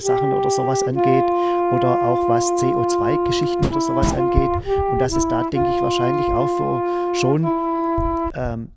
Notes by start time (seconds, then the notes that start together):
0.00 G4
0.91 F4
3.68 E4
4.13 F4
4.63 G4
5.08 E4
5.50 F4
7.38 E4